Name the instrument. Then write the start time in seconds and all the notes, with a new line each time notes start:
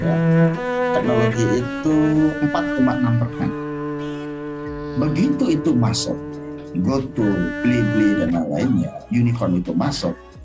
cello
0.01 E3
0.55 B3
1.04 A3
1.34 B3
1.59 C#4
1.92 A3
2.16 D4
3.23 D3
7.21 D4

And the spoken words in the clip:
ya teknologi itu 4,6 persen begitu itu masuk GoTo, Blibli dan lain-lainnya unicorn itu masuk